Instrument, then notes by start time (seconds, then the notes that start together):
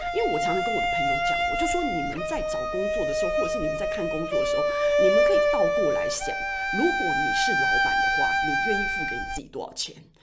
violin
0.00 F5
2.17 D#5
4.31 D5
6.19 G5